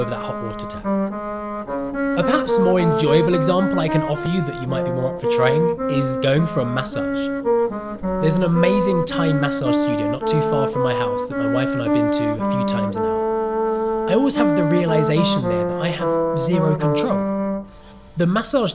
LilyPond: \new Staff \with { instrumentName = "bassoon" } { \time 4/4 \tempo 4 = 109 gis4. g8 gis4 cis8 cis'8 | c'8 ais8 a8 ais8 c'8 cis'8 dis'8 f'8~ | f'8 f4 ais4 c'4 gis8~ | gis8 cis'4 ais8 gis8 fis4 b8~ |
b8 cis'4 d'4 a4 b8~ | b8 cis'4 d'4 g4 a8~ | a2 d'4 a8 g8 | f4 e4 fis8 d8 g4 | }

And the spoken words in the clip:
of that hot water tap. A perhaps more enjoyable example I can offer you that you might be more up for trying is going for a massage. There's an amazing Thai massage studio not too far from my house that my wife and I have been to a few times now. I always have the realization there that I have zero control. The massage